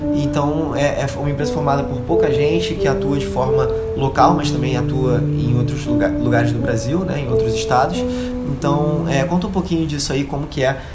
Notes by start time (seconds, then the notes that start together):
0.00 D4
0.71 C#4
1.40 B3
2.09 A3
2.76 G3
3.45 A3
4.16 D3
5.85 D4
6.59 C#4
7.28 A3
7.92 B3
8.60 E3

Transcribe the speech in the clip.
Então é, é uma empresa formada por pouca gente que atua de forma local, mas também atua em outros lugar, lugares do Brasil, né? Em outros estados. Então é, conta um pouquinho disso aí, como que é.